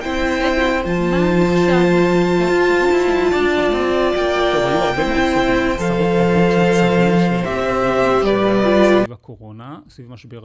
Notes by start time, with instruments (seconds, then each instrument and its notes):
0.00 cello C4, viola E4, violin C5 G5
0.84 cello F3, viola F4, violin A5
2.47 cello F4
2.92 cello E4
3.30 cello D4, violin D5
3.72 cello C4
4.15 cello A#3, violin G5
4.95 cello C4, viola E4, violin C5
5.78 cello F3, viola A4, violin F5
7.44 cello C4, viola G4, violin E5
8.21 cello G3, violin B4 D5
8.63 viola F4